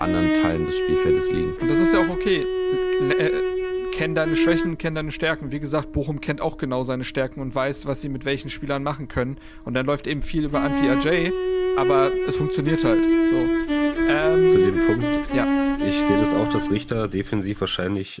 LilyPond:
\new Staff \with { instrumentName = "viola" } { \time 4/4 \tempo 4 = 114 dis'4 fis'2 e'4 | fis'1 | e'4 dis'2.~ | dis'1~ |
dis'1 | cis'4 fis'2. | e'2 d'8 e'8 fis'4 | e'8 d'8 cis'4 d'2 | }